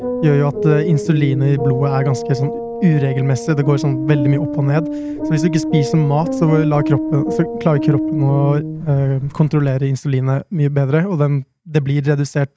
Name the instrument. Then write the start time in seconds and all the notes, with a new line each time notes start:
tuba
0.00 B3
0.53 G#3
1.04 D#3
1.57 A#3
3.62 D#4
4.12 D4
5.19 D#4
5.70 A#3
6.23 C4
6.46 D4
6.75 D#4
7.25 A#3
7.74 D#4
8.25 D#3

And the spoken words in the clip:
gjør jo at eh, insulinet i blodet er ganske sånn uregelmessig. Det går sånn veldig mye opp og ned. Så hvis du ikke spiser mat, så, kroppen, så klarer kroppen å eh, kontrollere insulinet mye bedre, og den, det blir redusert